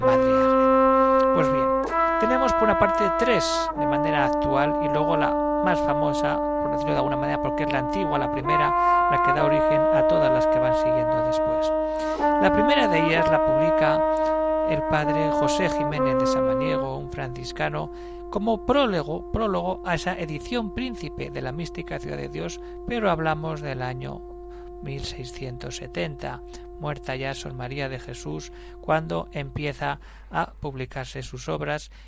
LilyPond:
\new Staff \with { instrumentName = "trombone" } { \time 4/4 \tempo 4 = 64 c'2 e'2 | d'1~ | d'4 f'4 dis'2~ | dis'4 d'4 dis'2 |
d'4 c'4 f'2~ | f'1~ | f'1~ | f'1 | }